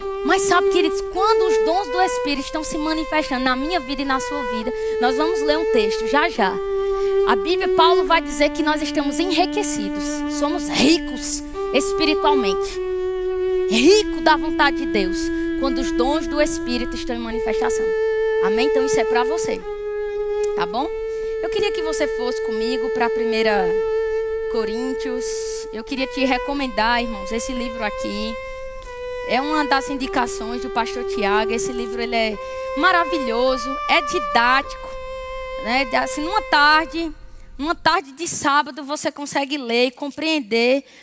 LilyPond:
\new Staff \with { instrumentName = "viola" } { \time 4/4 \tempo 4 = 52 g'4 a'8 b'8 c''4. b'8 | a'4. g'4 fis'8 d'4~ | d'2 g'4 fis'4 | e'2. a'4~ |
a'4 gis'4 a'2~ | a'2~ a'8 b'8 c''4~ | c''4 b'4 g'2 | c''4 d''4 c''2 | }